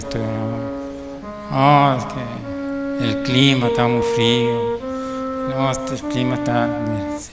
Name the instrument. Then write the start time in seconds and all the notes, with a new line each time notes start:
bassoon
0.00 C#3
1.21 G#3
2.40 C#4
3.60 A#3
4.78 C4
6.00 D4